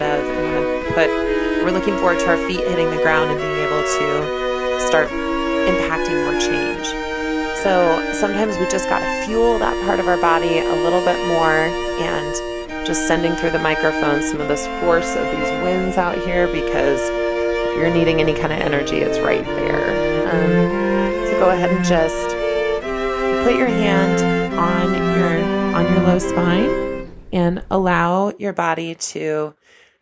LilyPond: <<
  \new Staff \with { instrumentName = "violin" } { \time 4/4 \tempo 4 = 71 b'2 cis''4 dis''4 | e''4 dis''4 cis''4 gis''4 | g''2 a''4 ais''4~ | ais''2. g''4~ |
g''4 f''2 d''4~ | d''2 dis''4 d''4 | c''2 d''4 e''4 | f''4 e''4 d''4 c''4 | }
  \new Staff \with { instrumentName = "violin" } { \time 4/4 fis'4 gis'4 ais'4 b'4 | cis''4 b'4 ais'4 b'8 ais'8~ | ais'2 c''4 d''4~ | d''2. ais'4~ |
ais'4 c''2 ais'4~ | ais'2~ ais'8 a'8 ais'4 | a'8 ais'8 c''4 ais'8 a'8 g'4 | a'4 g'4. f'8 e'4 | }
  \new Staff \with { instrumentName = "viola" } { \time 4/4 dis'4 e'2 fis'4~ | fis'2 e'4 f'4 | dis'2. f'4~ | f'2. dis'4~ |
dis'4 c'2 f'4~ | f'2 dis'4 f'4~ | f'2. c'4~ | c'2 b4 g4 | }
  \new Staff \with { instrumentName = "cello" } { \time 4/4 b4 e'8 dis'8 cis'4 b4 | ais4 b4 cis'4 d'4 | dis'4 d'4 c'4 ais4~ | ais2. dis'4~ |
dis'4 a2 ais4~ | ais4 ais,4 c4 d8 dis8 | f8 g8 a8 f8 ais4 c'4 | f4 g8 f8 g8 f,8 c4 | }
>>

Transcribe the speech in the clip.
of and want to put we're looking forward to our feet hitting the ground and being able to start impacting more change. So sometimes we just got to fuel that part of our body a little bit more and just sending through the microphone some of this force of these winds out here because if you're needing any kind of energy, it's right there. Um, so go ahead and just put your hand on your on your low spine and allow your body to